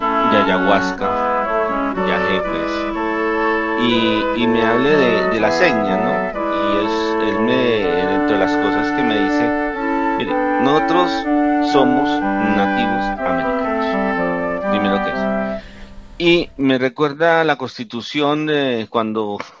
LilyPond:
<<
  \new Staff \with { instrumentName = "flute" } { \time 4/4 \tempo 4 = 123 a'2 b'4 cis''4 | d''2 cis''2 | b'4 cis''4 dis''4 e''4~ | e''4 d''4 cis''2 |
fis''1 | a''4 g''2 fis''4~ | fis''4 g''2 e''4~ | e''4 d''2 e''4 | }
  \new Staff \with { instrumentName = "oboe" } { \time 4/4 e'4 fis'4 e'2 | a'4 b'4 a'2 | b'4 a'2 gis'4 | a'4 b'4 a'2~ |
a'1~ | a'1~ | a'4 b'2 g'4 | a'2 g'2 | }
  \new Staff \with { instrumentName = "clarinet" } { \time 4/4 cis'2 b4 a8 cis'8 | fis'4 e'2.~ | e'2 fis'4 b4~ | b4 e'2. |
d'1 | e'4 d'4 e'4 d'4~ | d'2. c'4~ | c'2 b4 g4 | }
  \new Staff \with { instrumentName = "bassoon" } { \time 4/4 a8 gis8 fis4 gis4 a8 gis8 | fis4 gis4 a2 | gis4 a4 fis4 e4 | fis4 gis4 a4 a,4 |
d2. d'4 | cis'4 b4 cis'4 d'4 | d4 g2 c'8 b8 | a8 g8 f4 g4 c4 | }
>>